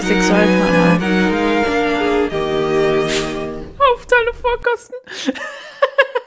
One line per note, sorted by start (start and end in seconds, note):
0.00 0.66 F#3
0.00 0.65 D#4
0.00 0.33 A#4
0.00 0.33 F#5
0.33 0.98 B4
0.33 0.98 G#5
0.67 1.00 F3
0.67 1.00 D4
0.99 1.30 F#3
0.99 1.65 D#4
0.99 1.97 A#4
0.99 1.32 F#5
1.30 1.62 G#3
1.30 2.28 F5
1.65 2.31 A#3
1.65 2.30 D4
1.98 2.30 G#4
2.28 3.62 D#3
2.28 3.62 A#3
2.28 3.61 G4
2.28 3.59 D#5